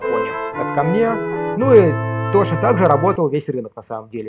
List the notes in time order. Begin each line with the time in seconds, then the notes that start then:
0.00 A3 C4 B4 C5
0.25 E4 A4
0.53 D3 F4 B4
0.78 B3
1.03 E3 E4 G#4
1.34 D4
1.59 A2 C4 E4 A4